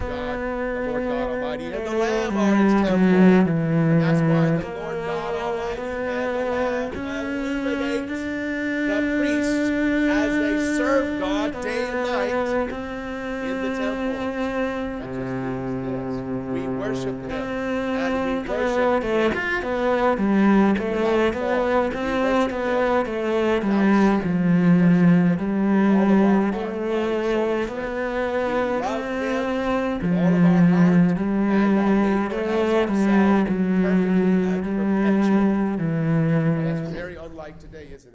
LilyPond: \new Staff \with { instrumentName = "cello" } { \time 4/4 \tempo 4 = 52 b4. a8 g8 fis8 e4 | ais4 b4 cis'4 d'4~ | d'2 b4 c'4~ | c'4 c2 c'4 |
b8 a16 f'16 b8 g8 a8 b8 c'8 b8 | a8 g8 f4 g4 a4 | b4 c'4 f4 g4 | a8 g8 fis4 g4 e4 | }